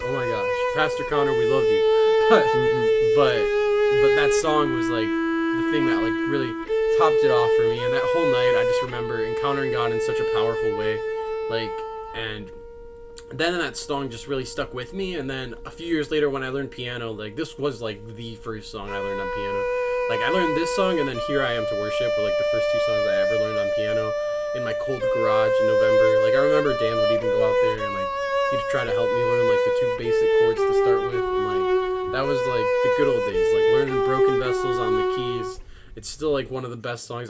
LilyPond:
\new Staff \with { instrumentName = "violin" } { \time 4/4 \tempo 4 = 54 b'4 a'2 gis'4 | e'2 a'4 b'4 | a'2. ais'4~ | ais'1~ |
ais'4 b'2 d''4~ | d''2~ d''8 c''4. | d''8 b'8 cis''4 b'4 a'8 g'8 | fis'4 b'4 a'8 g'8 fis'4 | }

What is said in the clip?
Oh my gosh. Pastor connor we love you. But mm-hmm. but but that song was like the thing that like really topped it off for me. And that whole night i just remember encountering god in such a powerful way. Like and then that song just really stuck with me. And then a few years later when i learned piano like this was like the first song i learned on piano. Like i learned this song and then here i am to worship were like the first two songs i ever learned on piano in my cold garage in november. Like i remember dan would even go out there and like he'd try to help me learn like the two basic chords to start with. And like that was like the good old days. Like learning broken vessels on the keys it's still like one of the best songs.